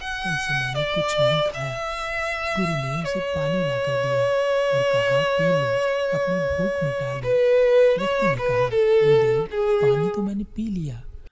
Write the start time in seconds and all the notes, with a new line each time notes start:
0.00 F#5
0.74 D5
1.53 E5
3.03 C#5
7.23 B4
7.98 C#5
8.38 B4
8.70 A4
9.50 G#4